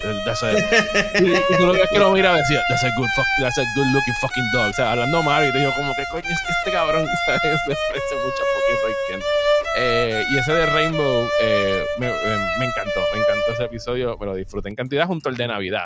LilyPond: \new Staff \with { instrumentName = "violin" } { \time 4/4 \tempo 4 = 140 dis''2. cis''4 | dis''4 f''2 g''4 | gis''2 fis''4 f''4~ | f''2~ f''8 g''8 f''8 dis''8~ |
dis''8 f''4. dis''8 cis''4.~ | cis''4. d''4 e''4 fis''8~ | fis''8 e''4 d''2~ d''8 | e''2 d''2 | }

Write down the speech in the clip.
y, tú lo ves que lo mira y decía, that's a good that's a good looking fucking dog. O sea, hablando mal y te digo como que coño, es que este cabrón se parece mucho a fucking Roy Kent. Eh, y ese de Rainbow eh, me, eh, me, encantó, me encantó ese episodio, me lo disfruté en cantidad junto al de Navidad.